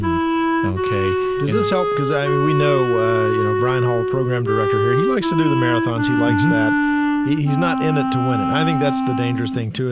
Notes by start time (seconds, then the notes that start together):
0.01 E4
0.73 F#4
1.48 G#4
2.22 F#4
4.44 G4
5.19 E4
5.94 D4
7.42 C4